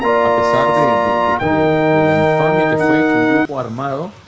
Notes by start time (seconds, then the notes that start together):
0.00 A#3 F4 D5 A#5
1.39 D#3 D#4 A#4 G5
2.79 D#4 F#5